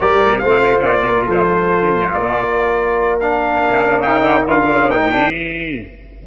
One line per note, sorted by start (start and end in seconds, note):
0.00 0.41 G3
0.00 0.42 G4
0.00 0.40 A#4
0.00 0.38 D5
0.38 0.83 A3
0.38 1.04 C5
0.38 0.81 F5
0.44 3.20 F4
0.83 1.25 A#3
0.83 1.26 D5
1.07 1.25 A#4
1.25 2.12 F3
1.25 2.11 A4
1.25 2.12 C5
2.11 4.03 A#3
2.11 5.30 A#4
2.11 3.19 D5
3.20 4.05 D4
3.20 4.02 F5
4.02 4.46 D#4
4.02 4.47 D#4
4.02 4.44 G5
4.47 4.89 D4
4.47 4.90 F4
4.47 4.90 F5
4.89 5.30 D#4
4.89 5.12 D#4
4.89 5.30 G5
5.12 5.30 D4